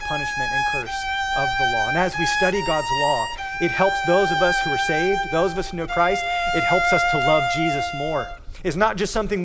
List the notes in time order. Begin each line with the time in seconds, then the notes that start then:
0.00 G#5
0.86 G5
2.12 G#5
2.53 A#5
3.37 G5
5.87 F5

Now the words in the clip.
punishment and curse of the law. And as we study God's law, it helps those of us who are saved, those of us who know Christ, it helps us to love Jesus more. It's not just something